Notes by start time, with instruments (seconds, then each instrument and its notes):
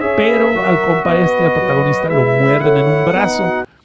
0.00 tuba C#4, trombone G#4, horn C#5, trumpet E5
0.28 horn B4
0.53 tuba F#3, trombone F#4, horn A#4
1.04 tuba B3, horn B4, trumpet D#5
1.59 tuba F#3
2.08 tuba G#3, trombone E4, trumpet E5
2.60 tuba A3, horn C#5, trumpet F#5
3.13 tuba B3, trombone D#4, horn B4
3.41 horn F#4